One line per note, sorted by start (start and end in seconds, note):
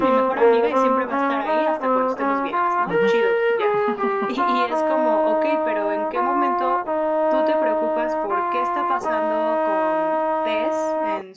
0.00 0.36 C4
0.36 0.70 A#3
0.70 1.06 C4
1.10 1.45 C#4
1.45 1.80 D#4
1.80 2.16 C4
2.17 2.52 C#4
2.52 2.88 F4
2.89 3.60 A#4
3.60 3.96 G#4
3.98 4.34 G4
4.37 4.69 F4
4.69 6.14 D#4
6.14 6.86 F4
6.86 8.29 D#4
8.29 9.01 F4
9.04 11.20 D#4